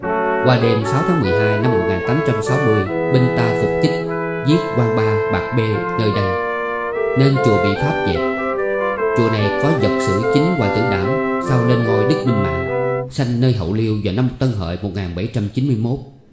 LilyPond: <<
  \new Staff \with { instrumentName = "trumpet" } { \time 4/4 \tempo 4 = 147 fis'4. gis'8 a'4 b'4 | cis''2 d''4 e''4~ | e''2 b'4 c''4~ | c''2. d''4~ |
d''4 e''4 f''4 g''4 | e''4 d''4 c''4 d''4 | e''4 f''2 e''4 | d''2 e''2 | }
  \new Staff \with { instrumentName = "horn" } { \time 4/4 cis'2 fis'4 e'4~ | e'4 a'2 gis'4~ | gis'2. a'4~ | a'2. ais'4~ |
ais'2 c''4 g'4~ | g'8 c''8 b'4 a'4 g'4~ | g'4 a'4 g'2 | a'4 g'2. | }
  \new Staff \with { instrumentName = "trombone" } { \time 4/4 a4. b8 cis'4 b4 | a4 e'4 fis'4 b4~ | b2 e'2~ | e'2 f'2~ |
f'4 g'4 f'4 d'4 | c'8 g'4 f'8 e'4 d'4 | c'2 d'4 c'4~ | c'4 b4 c'4 b4 | }
  \new Staff \with { instrumentName = "tuba" } { \time 4/4 fis2. gis4 | a4. gis8 fis4 e4~ | e2. a4~ | a2 f4 ais4~ |
ais4 a8 g8 a4 b4 | c'4 g4 a4 b4 | c'4 a4 b4 c'4 | f4 g4 c2 | }
>>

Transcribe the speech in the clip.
Qua đêm 6 tháng 12 năm 1860 Binh ta phục kích, Giết quan ba, bạc bê, nơi đây. Nên chùa bị Pháp dẹp. Chùa này có vật sử chính hoàng tử đảm Sau lên ngôi Đức Minh Mạng, Sanh nơi hậu liêu vào năm Tân Hợi 1791